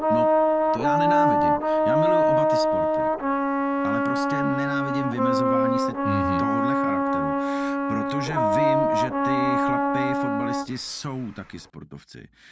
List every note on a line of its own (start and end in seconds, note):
0.00 0.79 D#4
0.82 1.60 D4
1.60 3.18 D#4
3.19 5.14 C#4
5.14 5.93 C4
5.94 8.30 C#4
8.33 9.10 D#4
9.10 10.68 C#4